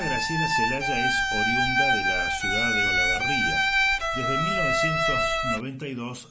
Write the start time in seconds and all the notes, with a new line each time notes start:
0.00 A5
0.80 G5
2.40 F#5
3.19 G5
4.00 E5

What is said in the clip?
Graciela Celaya es oriunda de la ciudad de Olavarría. Desde 1992